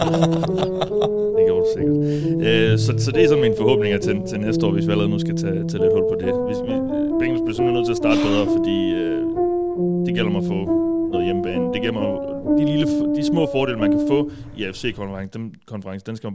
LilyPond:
\new Staff \with { instrumentName = "tuba" } { \time 4/4 \tempo 4 = 135 e4 fis4 gis4 a4 | d4 e4 a,4 a4 | gis4 fis4 e2~ | e4 a4 b4 c'8 d'8 |
e'4 f'4 d'4 e'4~ | e'4 f'4 f2 | e'4 f'4 b4 cis'4 | d'2 cis'4 d'4 | }